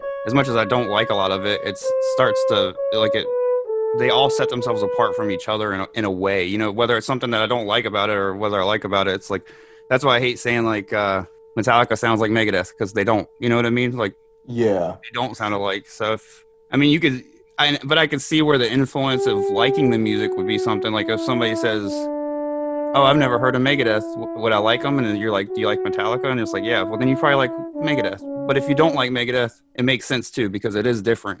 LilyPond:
\new Staff \with { instrumentName = "horn" } { \time 4/4 \tempo 4 = 66 cis''2 c''4 cis''8 b'8 | a'4 b'4 a'2~ | a'1~ | a'1~ |
a'1~ | a'4 g'4 fis'4 e'4 | d'2 e'2 | fis'4 e'4. d'8 cis'4 | }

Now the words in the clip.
as much as I don't like a lot of it, it starts to like it they all set themselves apart from each other in a, in a way you know whether it's something that i don't like about it or whether i like about it it's like that's why i hate saying like uh metallica sounds like megadeth because they don't you know what i mean like Yeah. they don't sound alike so if i mean you could I, but i could see where the influence of liking the music would be something like if somebody says oh i've never heard of megadeth. Would i like them and you're like do you like metallica? And it's like yeah. Well then you probably like megadeth. But if you don't like megadeth it makes sense too because it is different.